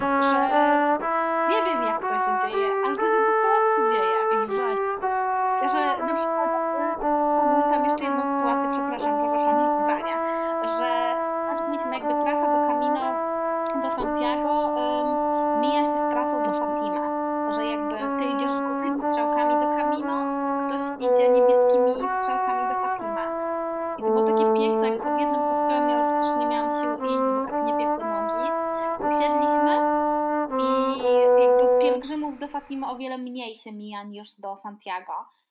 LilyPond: \new Staff \with { instrumentName = "trombone" } { \time 4/4 \tempo 4 = 60 cis'8 d'8 e'4 fis'8 g'8 a'4~ | a'8 g'8 fis'4 e'4 d'4 | cis'4 d'4 e'2 | d'4 e'4 d'2~ |
d'2 cis'4 d'4 | cis'4 b4 fis'4 e'4 | a4 d'2 c'8 d'8 | e'4 d'4. c'8 b4 | }